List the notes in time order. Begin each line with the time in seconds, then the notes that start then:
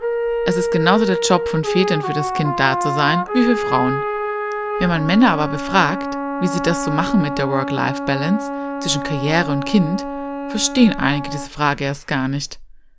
0.00 A#4
1.63 G#4
2.03 F#4
2.44 F4
3.27 G#4
4.93 C#4